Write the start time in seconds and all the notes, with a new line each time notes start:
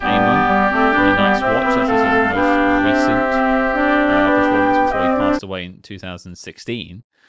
0.00 G2 B3 G4 D5
0.47 G3
0.70 A3 C4
0.92 B3 D4
1.15 G3 B3
1.39 C4 E5
1.63 B3
1.86 A3 A4 F5
2.33 B3 D4 G4
2.81 C4 E5
3.31 C4
3.73 D4 D5
4.24 B3
4.45 G5
4.91 C4 D#5
5.13 D4 D5